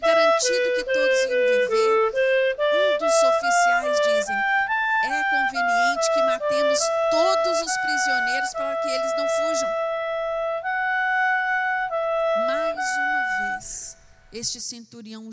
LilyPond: \new Staff \with { instrumentName = "clarinet" } { \time 4/4 \tempo 4 = 141 e''4 b'4 c''4 b'4 | a'4 c''4 d''4 e''4 | f''4 d''4 g''4 a''4 | g''4 f''4 e''4 d''4 |
e''2 fis''2 | e''1~ | e''4 fis''2. | e''2 fis''2 | }